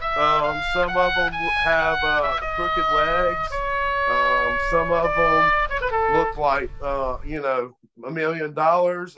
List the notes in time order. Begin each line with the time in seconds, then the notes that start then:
0.00 E5
0.42 F5
0.87 F#5
1.32 G#5
1.78 F#5
2.22 E5
2.40 D#5
3.50 C#5
5.02 D5
5.69 C#5
5.81 B4
5.91 A4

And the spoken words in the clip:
Um, some of them have uh, crooked legs. Um, some of them look like, uh, you know, a million dollars.